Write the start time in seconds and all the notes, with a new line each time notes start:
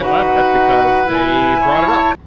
0.00 D#4 F#4 B4 F#5
1.06 E4
1.12 G#5
1.61 C#5
1.87 A5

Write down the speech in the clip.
However. That's because they brought it up.